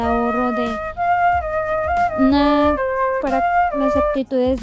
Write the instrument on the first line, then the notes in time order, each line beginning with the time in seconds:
flute
0.01 D#5
0.95 F5
1.41 D#5
1.87 F5
2.08 D#5
2.35 D5
2.76 C5
3.28 F5
3.70 D5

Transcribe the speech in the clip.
ahorro de una para las actitudes